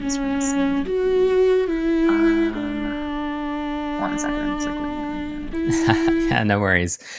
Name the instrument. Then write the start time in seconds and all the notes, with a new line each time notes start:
viola
0.00 C#4
0.85 F#4
1.67 E4
2.54 D4
5.52 E4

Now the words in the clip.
He's from the same movie. Um, one second, I'm just like looking at my notes. yeah, no worries.